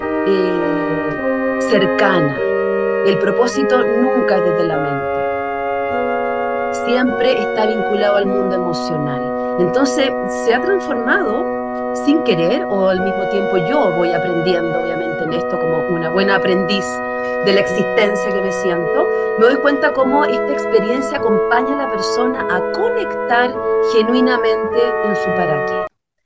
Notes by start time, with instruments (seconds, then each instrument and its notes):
0.00 tuba D#4, trombone G4, horn A#4, trumpet D#5
0.58 tuba D4
1.16 tuba C4, horn C5
1.76 trombone G#4
2.33 tuba G3, trombone A#4, horn C#5
3.52 tuba G#3, trombone G#4, horn C5
4.70 tuba C#4, horn C#5, trumpet F5
5.90 tuba B3
7.05 tuba A#3, trombone F#4, trumpet F#5
8.21 tuba B3, horn B4, trumpet D#5
12.95 tuba A#3, horn C#5, trumpet F#5
15.26 tuba B3, horn B4, trumpet D#5
17.67 tuba F#3
18.79 tuba A3
19.98 tuba G#3, trombone E4, trumpet E5
21.16 tuba A3, horn A4, trumpet C#5
22.34 tuba G#3, trumpet B4, horn B4
23.51 tuba A3, horn A4, trumpet C#5
24.67 tuba G#3, trombone F#4, trumpet D#5
25.28 tuba F#3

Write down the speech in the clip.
eh, cercana. El propósito nunca es desde la mente. Siempre está vinculado al mundo emocional. Entonces, se ha transformado sin querer o al mismo tiempo yo voy aprendiendo, obviamente, en esto como una buena aprendiz de la existencia que me siento, me doy cuenta cómo esta experiencia acompaña a la persona a conectar genuinamente en su para qué.